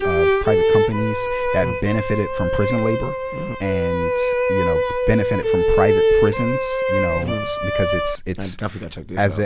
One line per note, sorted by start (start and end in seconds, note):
0.00 0.45 G4
0.45 0.90 A4
0.91 1.82 B4
1.83 3.62 C5
3.62 5.43 B4
5.43 6.32 A4
6.32 7.23 C5
7.27 8.15 D5